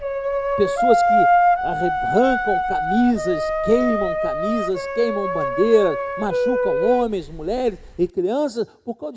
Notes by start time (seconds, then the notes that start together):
0.00 C#5
0.76 F5
1.55 F#5
3.14 D#5
4.73 C#5
6.28 B4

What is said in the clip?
Pessoas que arrancam camisas, queimam camisas, queimam bandeiras, machucam homens, mulheres e crianças por causa